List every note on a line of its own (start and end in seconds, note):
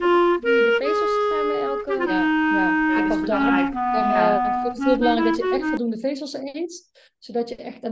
0.00 0.39 F4
0.43 0.82 A#4
0.82 1.85 G#4
1.87 1.98 G4
1.98 2.06 F4
2.06 3.30 D#4
3.30 3.71 C#4
3.72 4.75 B3
4.76 4.97 C#4
4.99 5.16 D#4
5.16 5.36 E4
5.38 5.58 F#4
5.58 5.77 D#4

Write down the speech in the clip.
die de vezels staan bij elke? Ja, ja. ja Ik die is belangrijk. eh, Ja. Ik vind het heel belangrijk dat je echt voldoende vezels eet, zodat je echt aan